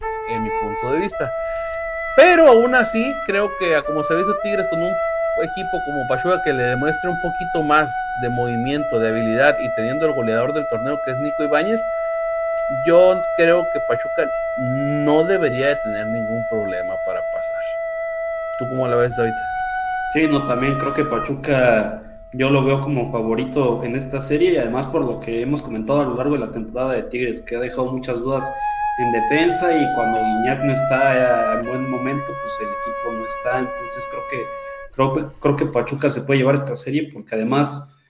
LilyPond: \new Staff \with { instrumentName = "flute" } { \time 4/4 \tempo 4 = 55 a'4 e''2 cis''8 d''8 | e''4 fis''2. | e''1~ | e''1~ |
e''4. fis''4 dis''4 e''8~ | e''1~ | e''2 gis''4 fis''4 | e''8 dis''8 cis''2. | }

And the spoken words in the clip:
en mi punto de vista. Pero aún así, creo que como se visto Tigres con un equipo como Pachuca que le demuestre un poquito más de movimiento, de habilidad y teniendo el goleador del torneo que es Nico Ibáñez, yo creo que Pachuca no debería de tener ningún problema para pasar. ¿Tú cómo la ves, David? Sí, no, también creo que Pachuca yo lo veo como favorito en esta serie y además por lo que hemos comentado a lo largo de la temporada de Tigres, que ha dejado muchas dudas en defensa y cuando Guiñac no está en buen momento, pues el equipo no está. Entonces creo que, creo, creo que Pachuca se puede llevar esta serie porque además